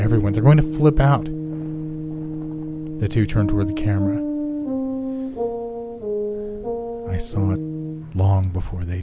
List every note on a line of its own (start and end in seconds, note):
0.00 3.33 D#3
3.33 3.98 D#4
3.98 4.65 D4
4.65 5.31 C4
5.35 6.00 A#3
6.00 6.63 G#3
6.63 7.30 A#3
7.32 7.99 D#3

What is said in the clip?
everyone. They're going to flip out. The two turned toward the camera. I saw it long before they